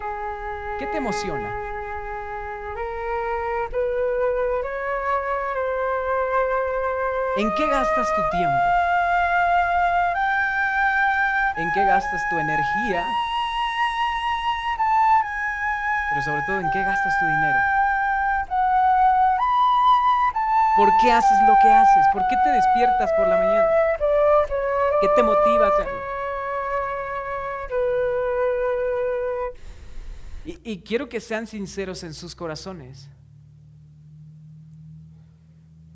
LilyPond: \new Staff \with { instrumentName = "flute" } { \time 4/4 \tempo 4 = 65 gis'2. ais'4 | b'4 cis''4 c''2 | dis''4 f''2 g''4~ | g''8 gis''16 g''16 gis''4 ais''2 |
a''8 gis''4. g''2 | fis''4 b''4 a''4 g''4 | fis''4 e''4 d''8 cis''8 d''4 | cis''2 b'2 | }